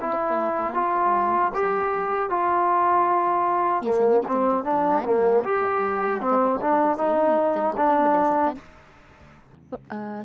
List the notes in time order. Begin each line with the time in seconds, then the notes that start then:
0.00 E4
0.73 F4
1.54 G4
2.29 F4
3.83 A#3
4.27 C4
4.64 D4
5.04 A#3
5.43 G4
6.21 C4
6.61 D4
6.97 D#4
7.76 D4